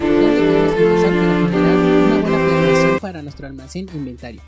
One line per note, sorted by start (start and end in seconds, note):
0.00 0.36 D3
0.00 0.36 F3
0.00 0.73 D4
0.00 1.51 A4
0.36 0.75 E3
0.36 0.73 G3
0.75 2.24 F3
0.75 1.12 A3
0.75 1.50 F4
1.12 1.50 D4
1.51 2.23 B3
1.51 2.26 D4
1.51 2.25 G4
2.23 2.98 E3
2.23 2.98 C4
2.23 2.98 G4
2.23 2.98 C5